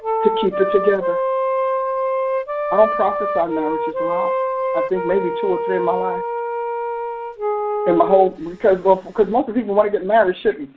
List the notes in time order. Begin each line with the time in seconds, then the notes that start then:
0.00 A4
0.49 D5
0.99 C5
2.45 D5
3.44 A#4
3.93 C5
4.92 A#4
7.36 G#4